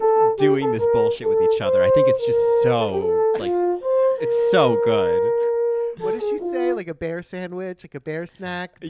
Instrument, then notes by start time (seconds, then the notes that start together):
horn
0.00 A4
0.38 G4
0.61 A4
0.79 A#4
1.22 A4
1.62 C5
2.19 A#4
2.78 A4
2.92 G4
3.01 A4
3.40 F4
3.81 C5
4.18 A#4
6.00 A4
6.18 G#4
6.40 F4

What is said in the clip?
doing this bullshit with each other. I think it's just so like, it's so good. What does she say? Like a bear sandwich, like a bear snack?